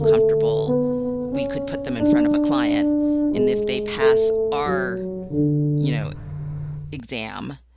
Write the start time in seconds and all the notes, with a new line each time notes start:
0.00 A3
0.66 B3
1.32 C#4
1.98 D4
3.33 G#3
3.98 A3
4.65 F#3
5.30 D3